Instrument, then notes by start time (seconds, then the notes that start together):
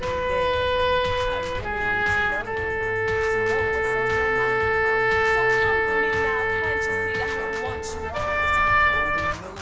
oboe
0.00 B4
1.63 G#4
2.45 A4
8.13 D5